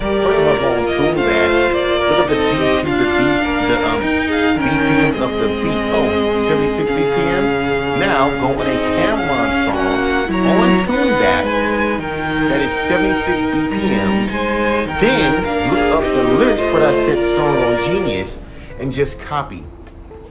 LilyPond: <<
  \new Staff \with { instrumentName = "violin" } { \time 4/4 \tempo 4 = 105 d''4. dis''8 f''4 d''4 | dis''4 f''2 g''8 f''8 | g''4 dis''2. | f''2. dis''4 |
f''4 fis''4 ais''4 fis''4 | gis''4 g''2. | ais''4 gis''4 g''4 f''4 | dis''2 d''2 | }
  \new Staff \with { instrumentName = "violin" } { \time 4/4 ais'2 c''4. ais'8 | a'8 g'8 f'4 ais'4. gis'8 | ais'4 gis'2.~ | gis'1~ |
gis'4 fis'4 cis''4 b'4~ | b'4 ais'2.~ | ais'4 c''4 ais'4. gis'8 | g'4 c''4 ais'2 | }
  \new Staff \with { instrumentName = "viola" } { \time 4/4 g'4 f'2. | dis'4 d'2 dis'4 | cis'4 c'2. | cis'2. dis'4 |
cis'2 e'4 dis'4~ | dis'1~ | dis'2. d'4 | dis'4 f'2. | }
  \new Staff \with { instrumentName = "cello" } { \time 4/4 g8 a8 ais4 a4 ais4 | c'4 d'4 ais4 dis'4 | dis4 gis2. | cis2. c'4 |
cis'4 ais4 fis4 b4 | gis4 dis4 dis'2 | g4 gis4 dis4 ais4 | c'8 ais8 a4 ais2 | }
>>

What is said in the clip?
first of all, go on TuneBat, look up the DP, the D, the um BPMs of the beat. Oh, 76 BPMs. Now go on a Cam'ron song on TuneBat that is 76 BPMs. Then look up the lyrics for that set song on Genius and just copy.